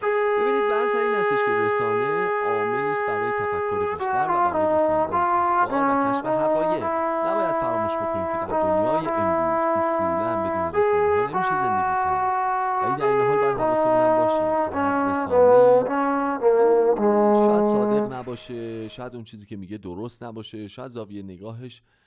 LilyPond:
\new Staff \with { instrumentName = "trombone" } { \time 4/4 \tempo 4 = 106 gis'1~ | gis'2. fis'8 f'8 | dis'4 f'4 cis'4 dis'4 | e'2. dis'4 |
e'2. gis'4 | fis'2. gis'4 | dis'2 cis'4 b4 | cis'4 ais4 gis2 | }